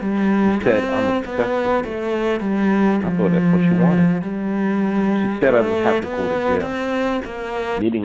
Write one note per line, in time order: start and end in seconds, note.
0.00 0.60 G3
0.63 1.23 C4
1.24 1.84 B3
1.84 2.39 A3
2.39 2.99 G3
3.03 4.21 F3
4.21 5.41 G3
5.43 6.03 A3
6.03 6.61 B3
6.61 7.21 C4
7.25 7.82 A#3